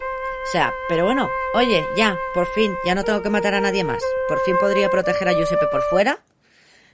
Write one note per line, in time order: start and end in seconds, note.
0.00 2.96 C5
3.01 4.00 A#4
4.00 5.00 C5
5.01 6.00 D5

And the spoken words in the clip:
O sea, pero bueno, oye, ya, por fin, ya no tengo que matar a nadie más. Por fin podría proteger a Giuseppe por fuera,